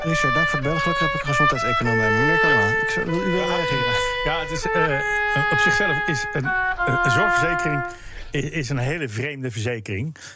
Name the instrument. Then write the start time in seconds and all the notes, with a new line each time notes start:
oboe
0.00 D5
0.62 C#5
1.26 D5
1.54 E5
1.84 A4
3.07 B4
4.62 A4
4.88 G#4
6.43 F#4
6.77 F4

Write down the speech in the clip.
Richard, dank voor het bellen. Gelukkig heb ik een gezondheidseconoom bij me. Meneer Kanema, ik zou, wil u wel reageren? Ja, het is, eh, op zichzelf is een, een zorgverzekering is een hele vreemde verzekering.